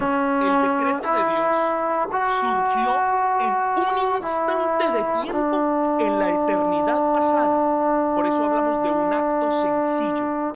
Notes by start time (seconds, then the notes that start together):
0.00 C#4
1.03 E4
2.11 F#4
4.21 E4
5.31 D4